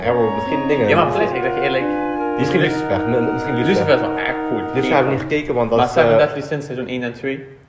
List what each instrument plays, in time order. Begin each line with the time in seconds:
0.00 tuba A#3, saxophone C#4, clarinet C#5, flute A#5
0.45 tuba C4, saxophone D#4
0.87 tuba C#4, saxophone F4, clarinet G#4, flute G#5
1.32 clarinet A#4, flute F#5
1.75 tuba D4, clarinet B4, flute G#5
2.18 clarinet A#4
2.62 saxophone D#4, tuba D#4, flute F#5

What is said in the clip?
Arrow, misschien dingen. Ja, maar Flash, ik zeg je eerlijk, die Misschien is Lucifer. Misschien Lucifer. Lucifer is wel echt goed. Lucifer heb ik niet gekeken, want dat Maar is... Seven eh, Deadly Sins seizoen 1 en 2.